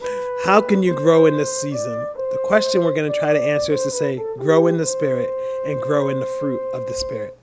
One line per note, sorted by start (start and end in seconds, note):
0.00 0.85 B4
0.85 1.71 C5
1.71 2.14 D5
2.15 3.02 C5
3.06 3.70 D5
3.70 3.91 C5
3.91 4.13 B4
4.16 4.37 A4
4.37 4.79 G4
4.79 7.39 C5